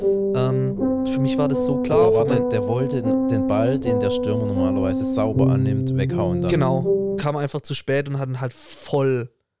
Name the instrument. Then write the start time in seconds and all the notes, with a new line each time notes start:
tuba
0.00 G3
0.79 C4
1.52 B3
1.91 A3
2.27 B3
3.03 C4
3.84 B3
4.55 C4
5.34 C3
6.09 F3
6.83 G3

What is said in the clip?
Ähm, für mich war das so klar. Aber warte, der wollte den Ball, den der Stürmer normalerweise sauber annimmt, weghauen dann. Genau. Kam einfach zu spät und hat ihn halt voll,